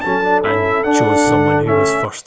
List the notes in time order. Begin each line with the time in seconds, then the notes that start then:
0.00 F#3 C#4 A4 A5
0.23 D4
0.43 C#4 E4 E5
0.83 D4 F#5
1.26 D3
1.64 A3 C#4 E5